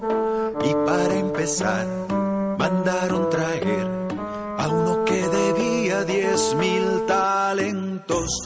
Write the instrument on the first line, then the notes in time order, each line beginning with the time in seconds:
bassoon
0.00 A3
0.52 D3
1.56 F#3
2.07 G3
2.58 F#3
3.10 E3
3.62 F#3
4.15 G#3
4.66 A3
5.18 E3
6.21 A3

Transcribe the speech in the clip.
y para empezar mandaron traer a uno que debía diez mil talentos.